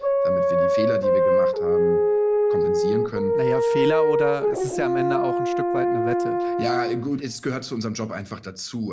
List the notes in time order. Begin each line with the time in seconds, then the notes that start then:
0.00 C#5
1.02 C5
1.53 G#4
3.12 A#4
4.40 G#4
4.56 F#4
4.71 F4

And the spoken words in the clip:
damit wir die Fehler, die wir gemacht haben, kompensieren können. Naja, Fehler oder es ist ja am Ende auch ein Stück weit eine Wette. Ja, gut, es gehört zu unserem Job einfach dazu.